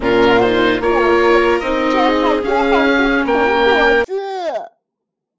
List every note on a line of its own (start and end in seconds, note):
0.00 0.80 A#2
0.00 0.40 C#4
0.00 0.82 F4
0.00 0.40 A#4
0.40 0.82 D#4
0.40 0.80 C5
0.80 1.61 A#3
0.80 1.62 F4
0.80 2.04 A#4
0.80 1.59 C#5
1.59 2.42 C4
1.59 2.42 D#4
1.59 2.40 D#5
2.05 3.25 G#4
2.42 4.04 C#4
2.42 3.24 C#4
2.42 3.25 F5
3.24 4.04 A#3
3.24 4.04 A#4
3.24 4.04 G5